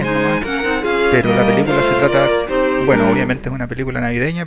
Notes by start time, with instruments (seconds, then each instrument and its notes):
0.00 cello G#3, clarinet D#4, violin C5 G#5
0.42 cello A#3, clarinet C#4, violin A#4 F#5
0.62 cello C4, clarinet D#4
0.80 cello C#4, clarinet F4, violin G#4 F5
1.23 cello G3, clarinet A#3, violin A#4 D#5
1.65 cello A3, clarinet F4, violin C5 F5
2.06 cello A#3, violin A#4 D5
2.45 cello C4, clarinet D#4, violin G4 C5
2.88 cello G3, clarinet D4, violin A#4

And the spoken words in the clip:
es nomás, pero la película se trata, bueno, obviamente es una película navideña,